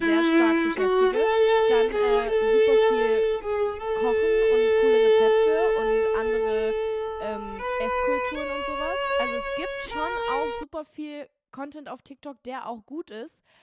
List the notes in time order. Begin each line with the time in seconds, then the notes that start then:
0.00 E4
0.77 F#4
1.13 A4
1.92 G#4
2.27 A4
3.40 G#4
3.78 A4
7.58 B4
8.34 C#5
9.89 A#4